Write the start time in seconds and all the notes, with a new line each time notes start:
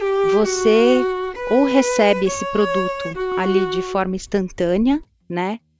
0.00 G4
0.44 F#4
1.35 B4
2.25 C#5
3.14 F#4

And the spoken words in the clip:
você ou recebe esse produto ali de forma instantânea, né?